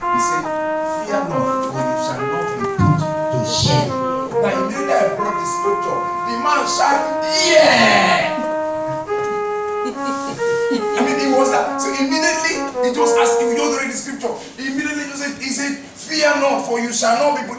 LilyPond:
\new Staff \with { instrumentName = "trombone" } { \time 4/4 \tempo 4 = 139 f'4 dis'4. cis'8 c'4 | dis'4 gis'4 g'8 f'8 dis'4~ | dis'8 d'8 c'4 ais8 c'8 g'4 | f'1 |
dis'2 f'4 dis'4~ | dis'4 gis'2 cis'4 | ais'4 gis'2 cis'4 | dis'4 cis'8 b8 ais2 | }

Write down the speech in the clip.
He said, Fear not, for you shall not be put to shame. Now, immediately I brought the scripture. The man shouted, Yeah! I mean, it was that. So immediately, he just asked, he just read the scripture. He immediately just said, he said, Fear not, for you shall not be put.